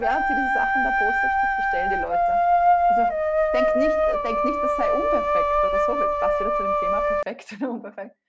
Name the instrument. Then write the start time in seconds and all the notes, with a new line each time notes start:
flute
0.00 G5
2.08 F5
3.10 D#5
4.13 D5